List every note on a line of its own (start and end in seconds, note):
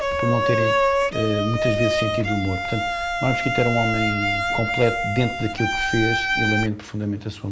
0.00 1.11 C#5
1.12 2.23 D#5
2.23 5.56 F5
5.56 6.67 G5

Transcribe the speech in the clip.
por não terem muitas vezes sentido de humor. Portanto, Mário Mesquita era um homem completo dentro daquilo que fez e lamento profundamente a sua